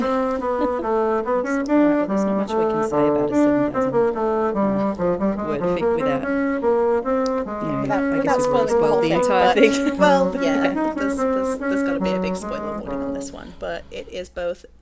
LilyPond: \new Staff \with { instrumentName = "bassoon" } { \time 4/4 \tempo 4 = 145 c'4 b4 a4 b8 cis'8 | d'4 g4 a4 d4 | d'4 c'8 ais8 a4 g4 | f8 g8 gis8 f8 ais8 c'8 cis'4 |
ais4 c'4 gis4 cis'4 | b4 ais4 b4 cis'4 | fis4 cis'4 dis'8 cis'8 c'4 | cis'4 fis4 gis4 cis4 | }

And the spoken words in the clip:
Awesome. All right. Well, there's not much we can say about a seven thousand uh, word fic without, you know, without without guess we've already spoiling the whole the, thing. entire but- thing. well, yeah, Yeah. there's there's there's got to be a big spoiler warning on this one, but it is both